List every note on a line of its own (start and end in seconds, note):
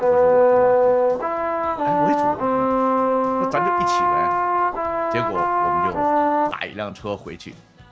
0.00 1.19 B3
1.21 1.78 E4
1.78 2.37 D4
2.39 3.54 C4
3.54 4.73 F4
4.75 5.34 E4
5.34 5.93 F4
5.94 6.51 D4